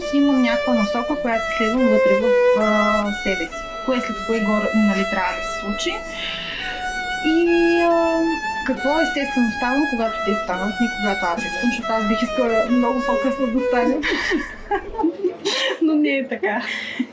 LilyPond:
\new Staff \with { instrumentName = "violin" } { \time 4/4 \tempo 4 = 137 d''2. e''4 | c''4 b'4 e''4 fis''4 | e''1~ | e''2. fis''4~ |
fis''4 gis''4 a''2 | fis''4 gis''2 e''4 | fis''2 gis''4 e''4 | dis''8 e''8 cis''2 b'4 | }